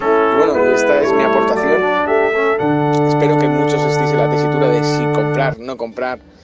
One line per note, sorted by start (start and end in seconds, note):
0.00 0.53 A3
0.00 0.51 C#4
0.00 1.52 E4
0.00 0.51 A4
0.53 1.03 G#3
0.53 1.05 B3
0.53 1.02 B4
1.02 1.55 G3
1.02 1.80 A3
1.02 1.53 C#5
1.52 2.06 F#3
1.52 2.04 F#4
1.52 2.06 D5
1.80 2.32 D4
2.06 2.58 A3
2.06 2.32 G4
2.06 2.58 E5
2.33 2.57 C#4
2.33 5.54 A4
2.57 5.54 D3
2.57 5.54 D4
2.57 5.54 F#5